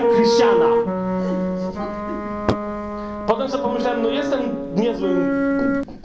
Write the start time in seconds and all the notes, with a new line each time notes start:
0.00 A#3
0.84 F#3
1.74 G#3
3.45 C#3
4.99 C#4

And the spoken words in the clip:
Krystiana. Potem sobie pomyślałem, no jestem niezłym...